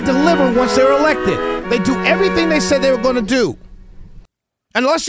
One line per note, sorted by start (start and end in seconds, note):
0.00 0.53 F#3
0.00 0.53 C#4
0.00 0.54 A#4
0.00 0.54 F#5
0.53 0.80 G#3
0.53 0.80 B3
0.53 1.08 G#4
0.53 1.08 E5
0.80 1.07 A#3
0.80 1.07 C#4
1.07 1.63 B3
1.07 1.34 D#4
1.07 1.35 F#4
1.07 1.62 D#5
1.35 1.62 E4
1.35 1.62 G#4
1.62 3.25 F#3
1.62 3.24 F#4
1.62 3.25 A#4
1.62 3.24 C#5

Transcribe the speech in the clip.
deliver once they're elected. They do everything they said they were going to do. Unless